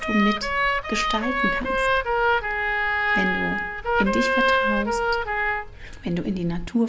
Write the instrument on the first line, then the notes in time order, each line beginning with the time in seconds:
oboe
0.00 D#5
0.41 C#5
0.83 D#5
1.21 C#5
1.64 C5
2.04 A#4
2.41 G#4
3.84 A#4
4.05 C5
4.85 A#4
5.25 G#4